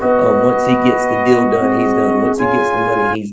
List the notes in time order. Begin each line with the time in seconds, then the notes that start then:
0.00 B3 F#4 B4 D#5
1.59 C4 G#4
2.37 C#4 F4 G#5